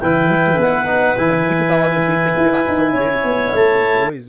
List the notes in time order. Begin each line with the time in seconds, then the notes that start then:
0.00 E3 E4 B4 G5
0.57 B3 F#5
0.86 D#4
1.17 E3 E4 G#5
2.37 E4
2.68 D#4
2.93 C#4 C#5
3.23 B3
3.53 A3 A5